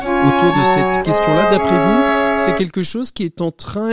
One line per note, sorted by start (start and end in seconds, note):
0.00 0.52 C#4
0.00 0.53 F4
0.00 1.03 C#5
0.00 0.52 G#5
0.52 1.04 F#3
0.52 1.04 F#4
0.52 0.78 A5
0.78 1.04 G#5
1.04 1.55 G#3
1.04 2.59 G#4
1.04 1.56 C5
1.04 1.57 D#5
1.55 2.59 C#4
1.55 2.61 C#5
1.55 2.61 E5